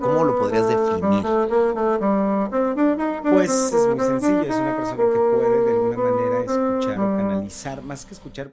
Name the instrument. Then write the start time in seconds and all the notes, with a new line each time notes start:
bassoon
0.00 B3
0.49 A3
1.01 G3
1.22 A3
1.49 A#3
1.74 A3
1.99 G3
2.51 C4
2.75 D4
2.97 D#4
3.23 D4
3.46 C4
3.71 A#3
3.97 C4
4.20 D4
4.48 D#4
4.96 A#3
5.94 B3
6.46 C4
6.95 G3